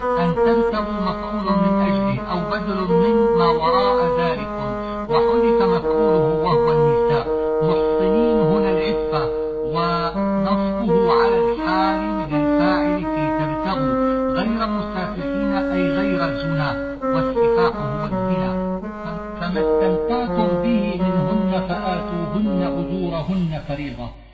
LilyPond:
\new Staff \with { instrumentName = "bassoon" } { \time 4/4 \tempo 4 = 83 b8 ais8 gis4 g4 gis4 | ais4 b4 gis4 ais4 | dis4 ais4 dis2~ | dis2 g4 ais4 |
dis'4 d'4 dis'4 c'4 | gis4 cis'2~ cis'8 c'8 | ais8 gis8 fis4 gis4 dis4 | f4 fis4 gis4 cis4 | }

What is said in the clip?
أن تبتغوا مفعول من أجله أو بدل من ما وراء ذلكم. وحذف مفعوله وهو النساء. محصنين هنا العفة ونصبه على الحال من الفاعل في تبتغوا غير مسافحين أي غير زنا والسفاح هو الزنا. فما استمتعتم به منهن فآتوهن أجورهن فريضة.